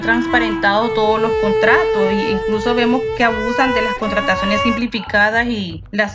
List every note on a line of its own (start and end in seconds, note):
0.00 0.80 E4
0.80 3.19 A4
3.19 3.99 B4
4.02 4.79 C#5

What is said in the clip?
transparentado todos los contratos e incluso vemos que abusan de las contrataciones simplificadas y las